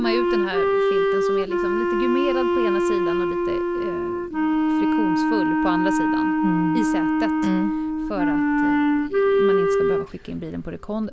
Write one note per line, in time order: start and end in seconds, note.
0.00 0.48 F4
0.51 1.46 G4
1.47 4.29 F4
4.29 8.10 D#4
8.14 9.10 D4
9.10 10.05 G4